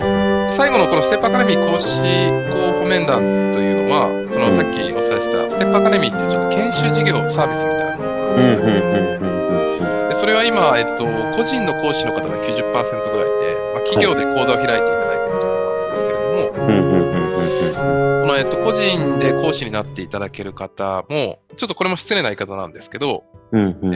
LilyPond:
<<
  \new Staff \with { instrumentName = "clarinet" } { \time 4/4 \tempo 4 = 98 d''4 dis''4 d''4 c''4~ | c''4 b'2 c''4 | d''4 e''4 f''2 | g''4 dis''4 c''4 dis''4 |
f''2 g''2 | dis''2. f''4~ | f''4 dis''2 cis''4~ | cis''4 f''4 dis''4 cis''4 | }
  \new Staff \with { instrumentName = "horn" } { \time 4/4 b'4 c''4 b'4 g'4 | a'4 g'2 f'4~ | f'4 g'4 a'4 ais'4~ | ais'4 gis'2 g'4 |
c''4 ais'2. | c''2. cis''4~ | cis''2 c''4 gis'4 | ais'8 c''8 cis''4 c''4 gis'4 | }
  \new Staff \with { instrumentName = "horn" } { \time 4/4 g'2~ g'8 f'8 e'4 | d'2. c'4 | ais2 c'4 ais4 | dis'4 c'4 f'4 dis'4~ |
dis'4 d'4 dis'2~ | dis'4 gis'2. | ais'2 gis'4 f'4 | fis'4 gis'4 fis'16 f'16 fis'8 f'4 | }
  \new Staff \with { instrumentName = "double bass" } { \time 4/4 g4 c'4 g4 c4 | fis4 g2 a4 | ais4 g4 f4 d4 | dis4 gis8 g8 f4 c'8 ais8 |
gis4 ais4 dis2 | gis2. cis'8 c'8 | ais8 gis8 fis4 gis4 cis4 | fis4 cis4 gis4 cis4 | }
>>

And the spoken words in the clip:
最後のこのステップアカデミー講師候補面談というのは、そのうん。さっきお伝えしたステップアカデミーっていうちょっと研修事業サービスみたいなものも始うんめてですね。それは今、えっと、個人の講師の方が90%ぐらいで、まあ、企業で講座を開いていただいているところもあるんですけれども、その、えっと、個人で講師になっていただける方も、ちょっとこれも失礼な言い方なんですけど、うんうん。